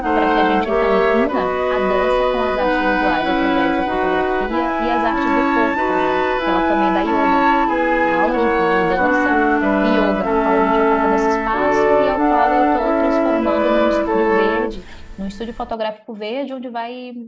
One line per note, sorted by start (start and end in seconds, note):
0.00 0.67 A3
0.00 0.64 D#4
0.00 0.64 C5
0.00 0.65 F#5
0.64 1.28 A#3
0.64 1.29 G4
0.64 1.28 C#5
0.64 1.29 E5
1.28 3.20 B3
1.28 2.58 F#4
1.28 5.11 B4
1.28 2.57 D#5
2.57 3.21 D#4
2.57 4.49 F#5
3.21 3.85 C#4
3.21 3.85 E4
3.85 4.49 D#4
3.85 4.49 F#4
4.49 5.76 E4
4.49 5.11 E4
4.49 5.12 G#5
5.11 5.74 C#4
5.11 5.77 C#5
5.11 6.40 A5
5.74 6.37 D#4
5.74 6.40 F#4
5.74 7.04 B4
6.37 7.01 E4
6.37 8.97 E4
6.37 7.04 G#5
7.03 7.67 C#4
7.03 7.67 C#5
7.03 7.68 A5
7.67 8.32 B3
7.67 8.31 G#4
7.67 8.31 G#5
8.31 8.96 A#3
8.31 8.96 C#5
8.31 9.58 F#5
8.96 9.28 B3
8.96 10.22 D4
8.96 9.60 F#4
9.28 9.60 A3
9.59 10.25 G3
9.59 10.24 B4
9.59 11.50 E5
10.22 11.52 A3
10.22 11.49 C#4
10.22 13.41 A4
11.52 12.16 D3
11.52 12.14 F#4
11.52 12.16 D5
12.14 12.78 D4
12.14 12.79 D4
12.14 12.78 F#5
12.78 13.43 C#4
12.78 14.74 E4
12.78 13.41 E5
13.41 14.05 G#3
13.41 14.04 B4
13.41 14.07 D5
14.05 14.69 A3
14.05 14.70 A4
14.05 14.72 C#5